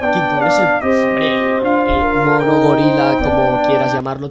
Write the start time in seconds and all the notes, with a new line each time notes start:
0.00 B3 D4 D5 G5
0.41 F5
0.81 C4 G4 C5 D#5
1.61 D4 F4 F5
2.01 A#4
2.39 D#4 G5
2.80 C5
3.18 B3 D4 D5